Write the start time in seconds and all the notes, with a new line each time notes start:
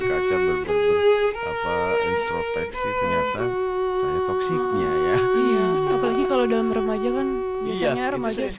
0.00 F#4
0.67 G#4
1.34 A#4
2.73 B4
3.37 F#4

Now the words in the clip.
berkaca ber, ber, ber- apa introspeksi ternyata saya toksiknya ya. Iya, apalagi kalau dalam remaja kan biasanya iya, remaja itu